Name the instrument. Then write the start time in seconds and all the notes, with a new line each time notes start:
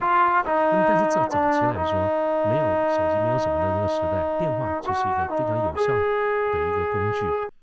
trombone
0.00 F4
0.45 D#4
1.30 D4
1.75 D#4
4.85 F#4
5.29 D#4
5.76 G#4